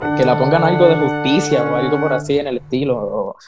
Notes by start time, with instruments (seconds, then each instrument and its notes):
0.00 tuba D3, trombone D4, horn A4, trumpet F#5
1.50 trombone C#4